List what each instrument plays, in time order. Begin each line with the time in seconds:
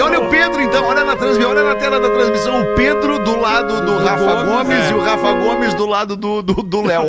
0.00 tuba A#3, clarinet F4 C#5, flute A#4
0.60 clarinet G4
1.15 tuba G#3, clarinet G#4 D#5, flute C5
3.48 tuba C#4, flute C#5, clarinet F5
4.63 clarinet F4 C#5, flute G#4
5.20 tuba B3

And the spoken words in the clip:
Olha o Pedro, então. Olha na transmissão, olha na tela da transmissão. O Pedro do lado do, Do- do Rafa Gomes, Gomes, é. e o Rafa Gomes do lado do do do Léo.